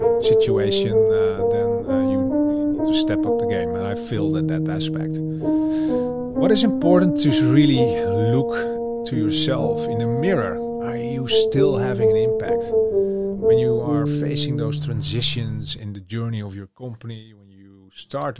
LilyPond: \new Staff \with { instrumentName = "tuba" } { \time 4/4 \tempo 4 = 130 ais8 a8 g4 a4 ais4 | c'4 d'4 dis'4 ais4~ | ais4 dis2~ dis8. dis'16~ | dis'8. b4 c'4 d'4 dis'16~ |
dis'8. ais2. dis16~ | dis8. ais2.~ ais16~ | ais8 a8 g4 a4 ais8 a8 | g4 a4 d2 | }